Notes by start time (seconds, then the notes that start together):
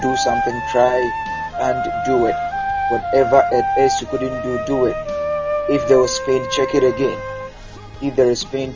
0.00 G5
0.49 A5
1.52 F5
2.50 G5
3.01 F5
3.50 G5
4.04 D#5
5.04 D5
6.02 C5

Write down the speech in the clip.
do something, try and do it. Whatever it is you couldn't do, do it. If there was pain, check it again. If there is pain,